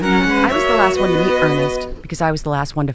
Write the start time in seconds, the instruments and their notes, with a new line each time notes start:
0.00 cello F#3, viola C#4, violin A#4 F#5
0.24 cello G#3, violin B4
0.47 cello A#3, viola F#4, violin C#5 E5
0.95 cello B3, violin B4 D#5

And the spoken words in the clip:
I was the last one to meet Ernest because I was the last one to